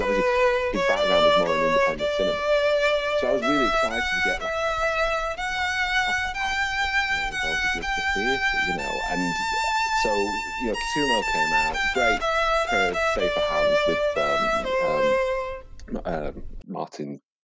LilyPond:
\new Staff \with { instrumentName = "violin" } { \time 4/4 \tempo 4 = 123 b'4. cis''8 d''4 cis''4 | d''2. e''4 | fis''4 e''2 fis''4~ | fis''4 g''2 fis''4 |
g''2 a''2~ | a''2 ais''4 a''4 | g''8 f''8 e''4 f''8 e''8 d''4~ | d''4 e''4 c''2 | }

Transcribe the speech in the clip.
Obviously, his background was more in independent cinema, so I was really excited to get like a, a you know a proper actor, you know, involved who does the theatre, you know, and so you know, Casino came out, great per safer hands with um, um, um, Martin